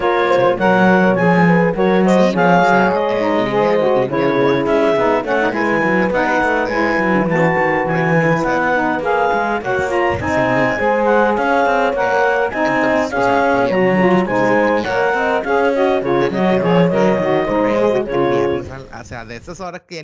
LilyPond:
<<
  \new Staff \with { instrumentName = "clarinet" } { \time 4/4 \tempo 4 = 103 cis''4 fis''4 gis''4 cis''8 dis''8 | f''4 dis''2 cis''4 | e''4 fis''8 gis''4 fis''4 gis''8~ | gis''8 a''4 gis''4 fis''4 f''8~ |
f''8 fis''8 ais''8 gis''4. fis''8 f''8~ | f''8 fis''4 gis''4 f''4 ais''8~ | ais''8 gis''4 fis''4 f''8 dis''8 cis''8 | dis''8 cis''8 dis''2 cis''4 | }
  \new Staff \with { instrumentName = "horn" } { \time 4/4 ais'8 c''8 cis''4. b'8 ais'8 c''8 | cis''2 c''4 gis'4~ | gis'4 cis''8 b'2~ b'8~ | b'1~ |
b'8 cis''4 dis''4 c''4 cis''8~ | cis''4. dis''4 cis''4.~ | cis''8 c''4 cis''8 dis''8 cis''4 gis'8 | cis''2 c''4 gis'4 | }
  \new Staff \with { instrumentName = "saxophone" } { \time 4/4 f'4 ais'4 gis'4 fis'4 | gis'4. dis'8 gis'8 fis'8 e'4~ | e'8 dis'8 cis'16 dis'16 e'4 dis'4 e'8~ | e'8 fis'4. e'4 dis'8 gis'8~ |
gis'8 fis'8 f'8 dis'4 gis'4.~ | gis'8 ais'4 dis'4 gis'4 fis'8 | f'8 dis'4 ais'4 gis'8 fis'8 f'8 | fis'8 gis'8 ais'8 fis'8 dis'8 gis'16 fis'16 f'4 | }
  \new Staff \with { instrumentName = "cello" } { \time 4/4 ais4 fis4 f4 fis4 | f8 fis8 gis2 cis4 | cis'8 b8 a8 gis8 fis8 b8 a8 gis8 | fis8 e8 dis8 e4 b4 ais8 |
gis8 ais4 c'4 gis4 cis'8 | c'8 ais4 c'4 cis'4 fis8~ | fis8 gis4 ais8 c'8 cis'4 cis8 | fis8 f8 fis8 dis8 gis4 cis4 | }
>>